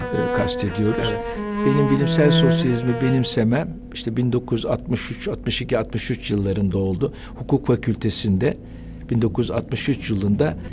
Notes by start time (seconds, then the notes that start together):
0.00 B3
0.69 A#3
1.35 G#3
1.99 E3
2.68 A#3
3.33 B3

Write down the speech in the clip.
e, kastediyoruz. Evet. Benim bilimsel sosyalizmi benimsemem işte 1963, 62, 63 yıllarında oldu. Hukuk fakültesinde 1963 yılında